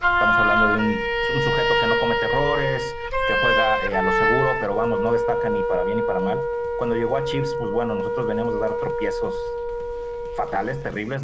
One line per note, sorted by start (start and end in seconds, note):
0.01 0.77 F4
0.77 3.11 A#4
3.12 3.90 C5
3.92 4.67 A4
4.67 10.91 A#4